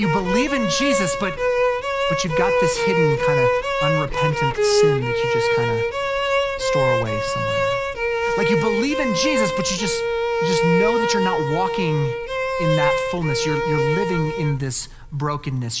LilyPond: \new Staff \with { instrumentName = "violin" } { \time 4/4 \tempo 4 = 132 ais'8 b'8 cis''2 b'4 | cis''4 b'4 ais'4 b'4 | cis''4 b'8 ais'8 gis'4 ais'4~ | ais'4 cis''4. c''4 cis''8~ |
cis''4. ais'2 c''8~ | c''4. ais'2~ ais'8~ | ais'2. c''4~ | c''4 ais'2. | }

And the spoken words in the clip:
You believe in Jesus, but but you've got this hidden kind of unrepentant sin that you just kind of store away somewhere. Like you believe in Jesus, but you just you just know that you're not walking in that fullness. You're, you're living in this brokenness.